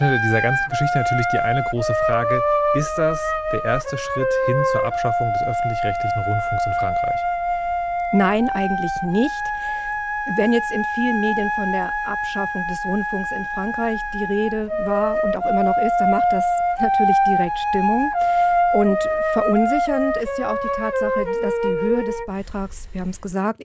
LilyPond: \new Staff \with { instrumentName = "flute" } { \time 4/4 \tempo 4 = 86 g''4 f''4. dis''8 d''4 | dis''4. cis''8 c''4 f''4~ | f''1 | g''4 gis''2.~ |
gis''1~ | gis''4 dis''4 f''2 | g''4 gis''4 f''4 dis''4 | f''8 dis''8 cis''4 c''8 ais'4. | }